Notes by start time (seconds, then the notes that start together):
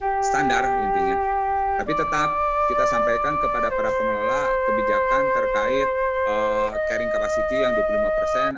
0.00 G4
1.86 D5
3.70 C5
6.71 D#5